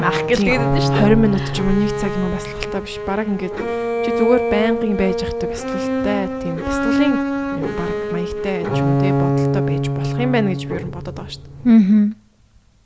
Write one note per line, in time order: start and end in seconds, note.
0.00 0.51 D#3
0.53 1.55 C#3
1.55 3.59 G#3
3.59 5.57 A#3
5.57 6.59 C4
6.60 7.62 C#4
7.65 8.66 G#3
8.68 10.71 C#3